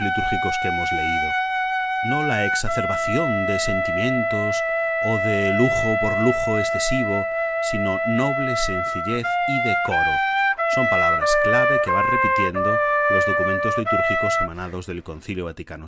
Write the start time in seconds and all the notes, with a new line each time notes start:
0.00 F#5
2.66 E5
9.22 F5
9.90 G5
10.57 E5
11.20 D5
11.87 C5
12.54 D5
13.85 E5